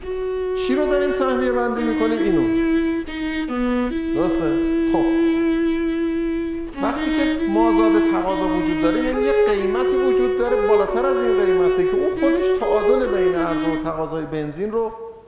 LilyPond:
\new Staff \with { instrumentName = "viola" } { \time 4/4 \tempo 4 = 138 fis'1 | dis'4 e'2 dis'4 | b4 e'2.~ | e'2.~ e'8 cis'8 |
dis'4 e'2 dis'4~ | dis'4 gis'4 fis'2 | gis'4 fis'2. | e'8 fis'8 gis'4 fis'8. e'16 dis'4 | }